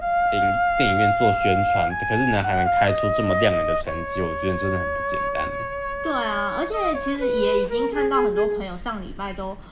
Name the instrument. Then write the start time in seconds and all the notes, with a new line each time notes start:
flute
0.00 F5
1.89 G#5
2.42 F#5
2.65 F5
2.86 D#5
3.86 C#5
6.71 D#5
6.93 C#5
7.19 B4
7.69 A#4
7.92 G#4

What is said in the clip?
影电影院做宣传，可是呢还能开出这么亮眼的成绩，我觉得真的很不简单呢。对啊，而且其实也已经看到很多朋友上礼拜都